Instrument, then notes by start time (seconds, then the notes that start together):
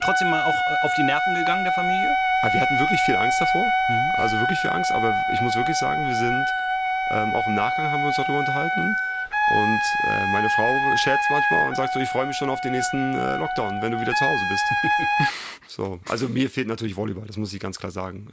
trumpet
0.00 F#5
9.31 G#5
11.70 F#5
14.10 G#5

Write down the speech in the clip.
Trotzdem mal auch äh, auf die Nerven gegangen der Familie? Aber ah, wir hatten wirklich viel Angst davor. Mhm. Also wirklich viel Angst. Aber ich muss wirklich sagen, wir sind, ähm, auch im Nachgang haben wir uns darüber unterhalten. Und äh, meine Frau scherzt manchmal und sagt so, ich freue mich schon auf den nächsten äh, Lockdown, wenn du wieder zu Hause bist. so, also mir fehlt natürlich Volleyball, das muss ich ganz klar sagen.